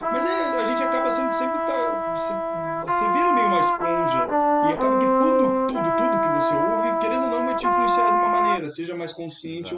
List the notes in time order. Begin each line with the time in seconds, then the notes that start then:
0.01 E4
2.87 F4
3.80 E4
4.28 D4
4.78 C4
5.73 E4
7.63 F4